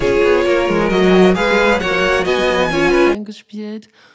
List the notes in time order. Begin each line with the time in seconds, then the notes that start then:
0.00 C#4 F4 G#4 C#5
0.23 B3
0.45 A#3 A#4
0.68 G#3
0.89 F#3 F#4 D#5
1.34 G#3 G#4 B4 F5
1.79 A#3 F#4 C#5 F#5
2.24 B3 D#5 G#5
2.70 C#4 F4 C#5
2.90 B4